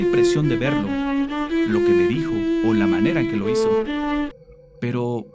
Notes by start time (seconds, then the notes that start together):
0.00 F4
0.43 E4
0.63 D4
0.85 C#4
1.28 D4
1.49 E4
1.69 F4
2.14 E4
3.42 A3
3.86 D4